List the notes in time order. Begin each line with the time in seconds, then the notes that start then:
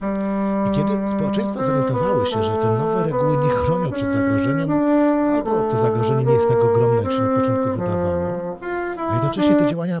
0.00 G3
1.57 C4
1.92 B3
2.30 A3
3.10 B3
3.90 C#4
4.66 D4
5.44 A3
6.24 A#3
7.02 C4
7.77 F3
8.61 F4
8.96 E4
9.36 D4